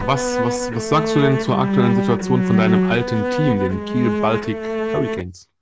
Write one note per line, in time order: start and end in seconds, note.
0.00 0.72 B3
0.73 1.45 A3
1.45 2.19 G3
2.21 2.95 F#3
2.97 3.70 B3
3.70 4.43 G#3
4.43 5.17 A3